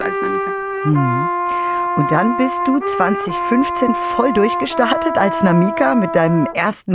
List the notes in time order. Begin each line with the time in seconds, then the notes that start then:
0.00 G4
0.94 F4
2.80 G4
3.28 F4
4.69 E4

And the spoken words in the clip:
als Namika. Mhm. Und dann bist du 2015 voll durchgestartet als Namika mit deinem ersten